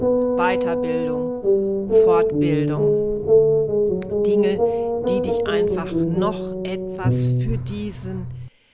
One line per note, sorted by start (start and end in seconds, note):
0.00 1.43 B3
1.43 1.87 G3
1.89 2.31 A3
2.31 2.75 D3
2.75 3.20 G#3
3.26 3.67 A3
3.67 3.88 G#3
3.88 4.09 F#3
4.09 4.54 G#3
4.58 5.02 A#3
5.03 5.26 B3
5.26 5.46 A#3
5.46 5.68 G#3
5.69 5.91 F#3
5.91 6.13 E3
6.13 7.03 F#3
7.03 7.48 B2